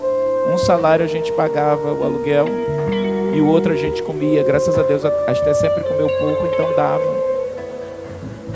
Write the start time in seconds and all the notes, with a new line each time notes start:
0.00 C5
0.86 A#4
4.19 C5
5.01 D5
5.82 C5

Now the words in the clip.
Um salário a gente pagava o aluguel e o outro a gente comia. Graças a Deus, a Esté sempre comeu pouco, então dava.